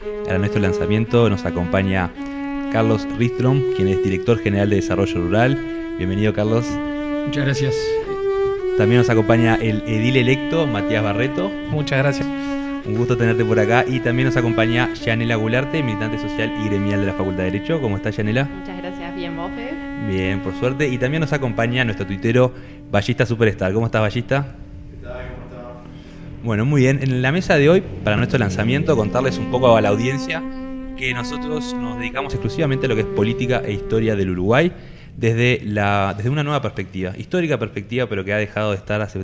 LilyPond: \new Staff \with { instrumentName = "viola" } { \time 4/4 \tempo 4 = 56 gis4 b4 cis'4 fis'4 | e'2 d'4 a'8 g'8 | fis'8 e'8 d'2 cis'4 | fis'4 e'4 d'2~ |
d'4 cis'2.~ | cis'4 d'2.~ | d'2. c'4~ | c'4 b4 g2 | }